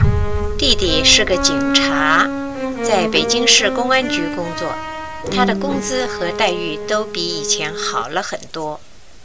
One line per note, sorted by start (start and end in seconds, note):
0.01 0.85 G#3
0.85 1.27 C4
1.28 2.54 C#4
2.54 2.75 C4
2.75 2.94 A#3
2.94 3.15 A3
3.18 3.57 A#3
3.57 3.99 C4
4.01 4.41 D4
4.41 5.25 D#4
5.28 5.70 G3
5.72 8.02 G#3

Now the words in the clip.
弟弟是个警察，在北京市公安局工作，他的工资和待遇都比以前好了很多。